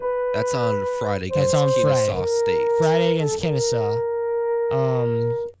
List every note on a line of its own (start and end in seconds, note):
0.00 1.24 B4
1.29 2.14 C5
2.14 3.19 A#4
3.19 3.40 A4
3.41 5.54 A#4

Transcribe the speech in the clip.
That's on Friday against That's on Kennesaw Friday. State. Friday against Kennesaw, um,